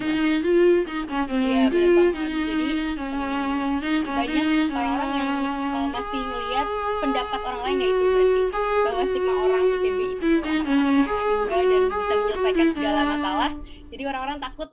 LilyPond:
\new Staff \with { instrumentName = "viola" } { \time 4/4 \tempo 4 = 141 dis'4 f'4 dis'8 cis'8 c'4 | f'4 dis'2 cis'4~ | cis'4 dis'8 cis'8 dis'4 cis'4~ | cis'2 gis'2~ |
gis'2 fis'2 | gis'4 fis'2. | e'8 dis'8 cis'4 gis'4 fis'4 | gis'4 fis'8 e'8 d'2 | }